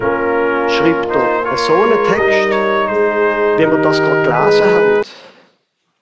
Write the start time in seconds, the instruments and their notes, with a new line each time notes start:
0.00 tuba A#3, trombone C#4, horn F4, trumpet A#4
1.08 trombone D#4, trumpet C5
1.44 trombone F4, horn A#4, trumpet C#5
1.80 tuba G#3
2.16 tuba G3, trombone D#4, trumpet D#5
2.51 trumpet C#5
2.87 tuba G#3, horn G#4, trumpet C5
3.62 tuba D#3, horn G4, trumpet A#4
4.33 tuba G#3, horn G#4, trumpet B4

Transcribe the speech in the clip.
schreibt er so einen Text, wie wir das gerade gelesen haben.